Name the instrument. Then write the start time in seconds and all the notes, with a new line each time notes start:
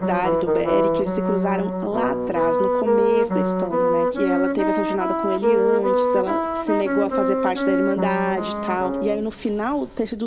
bassoon
0.00 F#3
0.21 E3
0.45 D#3
0.63 E3
1.04 F#3
1.90 B2
2.32 B3
2.84 A#3
3.29 F#3
3.69 B3
4.13 C#4
4.56 D#4
4.98 E4
5.41 A#3
5.81 B3
6.25 E4
6.65 D#4
6.84 C#4
7.10 C4
7.54 C#4
7.96 F#3
8.34 G#3
8.77 C#3